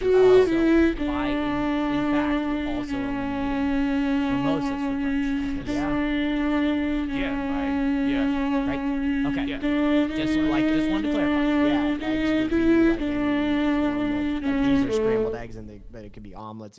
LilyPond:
\new Staff \with { instrumentName = "viola" } { \time 4/4 \tempo 4 = 125 fis'4 e'4 d'2~ | d'2 cis'2~ | cis'2.~ cis'8. d'16~ | d'2~ d'8. cis'4~ cis'16~ |
cis'1 | d'4 dis'2 d'4~ | d'4 dis'4 e'4 d'4~ | d'2 cis'4 a4 | }